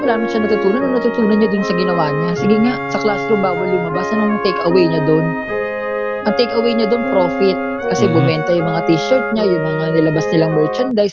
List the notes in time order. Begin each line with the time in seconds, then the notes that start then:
0.00 A#3 C#4 F4 C#5
0.41 G#3
0.78 F#3 A#4 D#5
1.56 G#3 C4 G#4
2.35 C#3 C#4 F5
3.55 D#4
3.87 C#4 F4 D#5
4.28 C#5
4.68 C4 D#4 D#5
5.48 G#3 G#4 C5
6.22 C#4 C#5 F5
7.02 C4
7.78 A#3 F#5
7.84 F#4
8.57 G#3 G#4 F5
9.34 F#3 A#4 D#5
10.12 G#3 G#4 C5
10.50 F#4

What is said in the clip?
wala naman siya natutunan. Ano natutunan niya dun sa ginawa niya? Sige nga, sa classroom bawal lumabas. Anong take away niya dun? Ang take away niya dun, profit. Kasi mm-hmm. bumenta yung mga t-shirt niya, yung mga nilabas nilang merchandise,